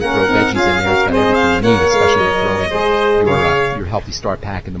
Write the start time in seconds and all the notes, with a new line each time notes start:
0.00 A#3 C#4 A#4 F#5
0.27 C4 D#4
0.52 C#4 F4 G#4 F5
0.82 F#4 A#4
1.08 C4 G#4 C5 D#5
1.34 F5
1.62 A#3 A#4 C#5 F#5
1.89 G#3 F5
2.17 F#3 D#5
2.68 G#3 G#4 C5
3.25 C#3 C#5 F5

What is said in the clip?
you throw veggies in there. It's got everything you need, especially if you throw in your, uh, your Healthy Start Pack and the